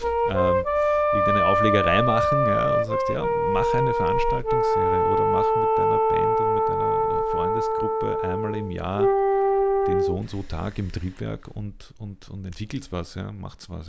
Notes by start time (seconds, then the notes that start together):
0.00 A#4
0.32 C5
0.63 D5
2.87 C5
3.17 A#4
4.42 A4
8.94 G4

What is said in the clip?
ähm, irgendeine Auflegerei machen ja, und sagst, ja, mach eine Veranstaltungsserie oder mach mit deiner Band und mit deiner äh, Freundesgruppe einmal im Jahr den so und so Tag im Triebwerk und, und, und entwickelt was, ja, macht's was,